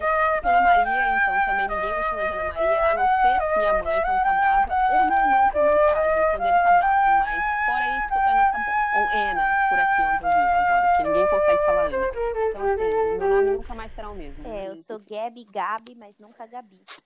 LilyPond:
\new Staff \with { instrumentName = "flute" } { \time 4/4 \tempo 4 = 141 dis''4 f''4 g''2 | dis''2 e''4 fis''4 | dis''4 e''8 fis''8 g''4 fis''4 | g''4 d''4 dis''4 f''4 |
g''4 gis''2 g''4 | gis''2 g''2 | f''2 d''2 | c''8 ais'8 a'8 g'8 a'4 g'4 | }